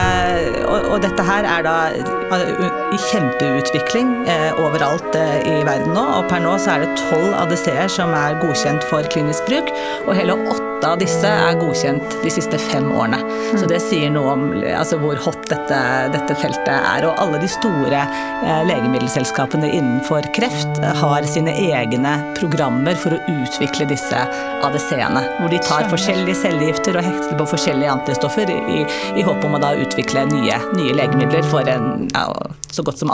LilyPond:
<<
  \new Staff \with { instrumentName = "trumpet" } { \time 4/4 \tempo 4 = 60 ais'2 cis''4 dis''4 | cis''4 dis''4 e''2 | dis''4 e''2.~ | e''2.~ e''8 fis''8~ |
fis''8 g''4 a''4~ a''16 g''8. fis''8~ | fis''2~ fis''8 e''8 fis''4~ | fis''4 g''8 fis''8 e''4 fis''4~ | fis''4 e''4. d''4. | }
  \new Staff \with { instrumentName = "clarinet" } { \time 4/4 f'2 ais'4 b'4 | cis''4 gis'2 ais'4 | b'2 a'4. gis'8 | a'1~ |
a'8 b'4 a'2~ a'8~ | a'1 | cis''4 b'4. a'4. | b'2 a'2 | }
  \new Staff \with { instrumentName = "trombone" } { \time 4/4 cis'2 fis'2~ | fis'8 e'8 dis'4 e'2 | fis'4 e'8 d'8 cis'4 b4 | cis'2.~ cis'8 d'8~ |
d'4. e'2 d'8~ | d'1 | cis'4 d'4 e'4 d'4~ | d'2 cis'4 fis'4 | }
  \new Staff \with { instrumentName = "double bass" } { \time 4/4 ais2 fis4 b4 | ais4 c'4 cis'2 | b8 a16 b16 gis4 a4 e4 | a2.~ a8 d'8 |
cis'8 b4 cis'4 a4 d'8~ | d'8 d4. d'4. cis'8 | b8 ais8 b4 cis'4 d'8 cis'8 | b8 a8 g4 a4 d4 | }
>>